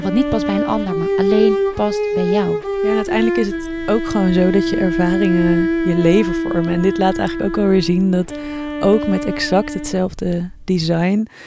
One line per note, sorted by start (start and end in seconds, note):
0.00 0.87 D4
0.87 1.74 G4
1.74 2.61 G#4
2.63 3.06 G4
3.06 3.49 F4
3.49 8.27 E4
8.28 10.02 D4